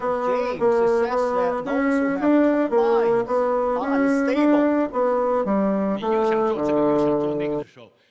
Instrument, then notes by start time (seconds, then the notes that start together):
bassoon
0.00 B3
0.59 A#3
1.08 B3
1.64 C#4
2.19 D4
2.70 A#3
3.26 B3
3.81 C#4
4.34 D4
4.92 B3
5.44 G3
6.00 A3
6.55 D3